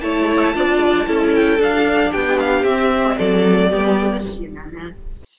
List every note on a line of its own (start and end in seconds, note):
0.00 0.54 A3
0.00 0.54 E4
0.00 0.55 C#5
0.00 1.32 A5
0.54 1.07 D4
0.54 1.05 F4
0.54 1.07 D5
1.05 1.59 C#4
1.05 1.58 E4
1.05 2.11 A4
1.35 1.61 G5
1.59 2.11 D4
1.59 2.65 D4
1.59 2.12 F5
2.11 2.63 B3
2.11 3.16 G4
2.11 2.38 G5
2.39 2.64 F5
2.63 3.15 C4
2.63 3.70 C4
2.63 3.17 E5
3.18 3.72 F#3
3.18 3.70 A4
3.18 4.24 D5
3.70 4.25 G3
3.70 4.23 B3
3.70 4.22 G4